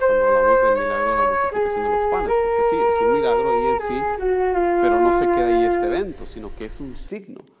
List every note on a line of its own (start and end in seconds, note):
0.00 0.75 C5
0.75 1.51 C#5
1.51 2.27 G#4
2.28 3.79 A#4
3.79 4.17 G#4
4.17 4.53 F#4
4.53 6.05 F4